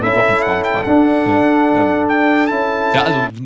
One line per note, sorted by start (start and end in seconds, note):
0.00 0.85 C#4
0.00 0.84 E4
0.00 3.29 A4
0.00 0.41 E5
0.41 0.62 F#5
0.63 0.83 G5
0.83 2.50 D4
0.83 2.48 D4
0.83 2.06 F#5
2.08 2.46 G5
2.46 3.30 C#4
2.46 3.30 E4
2.46 3.28 A5